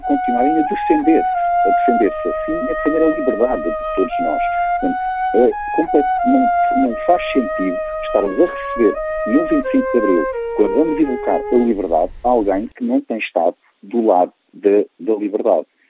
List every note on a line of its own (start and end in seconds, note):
0.00 0.66 F#5
0.66 1.01 G#5
1.01 1.34 F#5
1.34 2.03 F5
2.03 4.09 D#5
4.09 4.78 F5
4.78 5.47 F#5
5.50 5.85 G#5
5.85 6.18 F#5
6.18 6.87 F5
6.88 8.25 D#5
8.25 8.94 C#5
8.94 9.63 D#5
9.63 10.32 C5
10.32 11.01 A#4
11.02 11.71 G#4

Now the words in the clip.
continuarem a defender-se, a defender-se assim e a defender a liberdade de todos nós. Portanto, é, não, não faz sentido estarmos a receber no 25 de Abril, quando vamos invocar a liberdade, alguém que não tem estado do lado da, da liberdade.